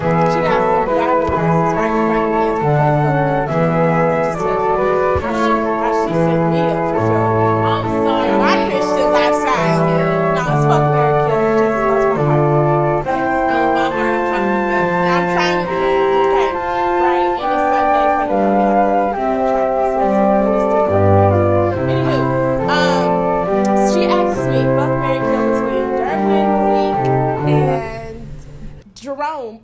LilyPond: <<
  \new Staff \with { instrumentName = "flute" } { \time 4/4 \tempo 4 = 69 e''4 b'4 cis''4 fis''4 | e''4 d''4 cis''4 b'4 | cis''4 a'4 d''4 e''4 | fis''4 e''4 d''4 g''4 |
a''2 ais''4 a''4 | g''4 f''4 e''4 d''4~ | d''4 c''4 d''2 | c''2 ais'4 a'4 | }
  \new Staff \with { instrumentName = "flute" } { \time 4/4 gis'8 a'8 b'8 gis'8 a'2 | gis'4 a'8 b'8 cis''8 a'8 gis'4 | a'4 e'4 a'4 b'8 cis''8 | d''4 cis''4 a'4 c''4~ |
c''1 | d''4 b'4 g'4. a'8 | g'8 f'8 e'4 a'4 g'8 f'8 | e'4. fis'8 g'4. fis'8 | }
  \new Staff \with { instrumentName = "horn" } { \time 4/4 b4 e'2 d'8 cis'8 | b4 fis'4 e'2~ | e'4 cis'4 d'4 g4 | a8 a'4 g'8 f'4 e'4 |
f'2 g'4 f'4 | d'2 c'2 | b4 c'2 b4 | c'2 d'4 dis'8 d'16 c'16 | }
  \new Staff \with { instrumentName = "double bass" } { \time 4/4 e8 fis8 gis8 e8 a4 d4 | e4 fis8 gis8 a4 e4 | a,4 a8 g8 fis4 e4 | d4 a4 d4 c'8 ais8 |
a8 g8 f4 e'4 f'4 | b4 g4 c'4 g4 | g,4 c4 f4 g4 | c4 a4 g4 c8 d8 | }
>>